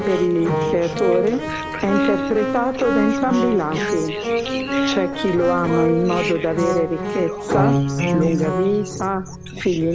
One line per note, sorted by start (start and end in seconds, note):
0.00 0.47 G#3
0.48 0.93 D#3
0.93 1.38 A#3
1.38 1.85 D#4
1.86 2.33 C#4
2.34 2.80 C4
2.83 3.27 C#4
3.27 3.74 F#3
3.76 4.23 G#3
4.23 4.44 A#3
4.44 4.66 C4
4.66 5.13 C#4
5.14 5.38 D#4
5.40 5.63 C4
5.65 6.09 A#3
6.09 6.56 G#3
6.56 7.03 F#3
7.03 7.50 G#3
7.53 7.99 C#3
7.99 8.43 F3
8.43 8.90 F#3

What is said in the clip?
per il creatore è interpretato da entrambi i lati. C'è chi lo ama in modo da avere ricchezza, lunga vita, figli